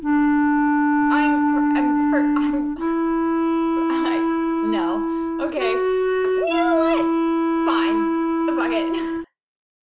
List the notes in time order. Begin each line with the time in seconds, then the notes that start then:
0.00 D4
2.77 E4
5.56 F#4
6.46 E4